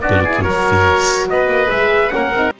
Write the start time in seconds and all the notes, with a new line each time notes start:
0.00 B3 D4 F#4 D5
0.24 E4 G#4
0.41 F#3 F#4 A#4 C#5
1.29 B3 B4 D#5
1.47 A#3
1.69 G#3 G#4 E5
2.09 C#4 A#4 F#5
2.15 A#3
2.31 C4 D#4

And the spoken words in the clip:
pelo que eu fiz.